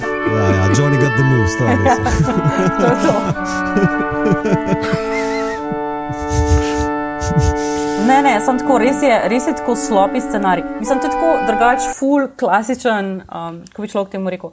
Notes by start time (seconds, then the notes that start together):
0.00 D3 F#4 A4 D5
1.09 A3 E4 C#5
2.21 C#4 E4 A4
2.79 G3
3.32 F#3 D4 F#4 D5
3.89 D3
4.43 A3 A4 E5
4.98 C#4
5.55 D3 D4 F#5
8.62 D4
9.71 C#4
10.83 B3 B4 G5